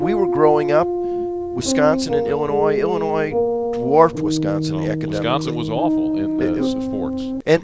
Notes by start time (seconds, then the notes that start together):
0.00 F4
1.65 C4
2.08 A#3
2.47 G#3
3.31 A#3
4.14 D#3
5.74 D#4
6.58 C4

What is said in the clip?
we were growing up, Wisconsin and Illinois, Illinois dwarfed Wisconsin oh, academically. Wisconsin was awful in uh, it- sports. And